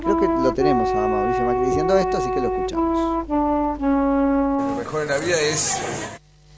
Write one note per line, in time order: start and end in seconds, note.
0.00 0.54 E4
0.55 2.69 F#4
2.69 3.23 E4
3.25 3.76 D4
3.76 4.84 C#4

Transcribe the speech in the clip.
Creo que lo tenemos a Mauricio Macri diciendo esto, así que lo escuchamos. Lo mejor en la vida es